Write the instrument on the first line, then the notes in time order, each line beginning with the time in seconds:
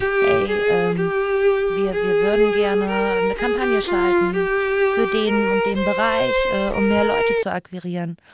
violin
0.00 G4
0.47 G#4
0.96 G4
1.91 G#4
2.87 A#4
3.37 G#4
3.60 G4
3.87 F4
4.33 G4
5.25 A#4
5.74 C5
6.73 A#4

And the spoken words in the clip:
hey, ähm, wir, wir würden gerne eine Kampagne schalten für den und den Bereich, äh, um mehr Leute zu akquirieren.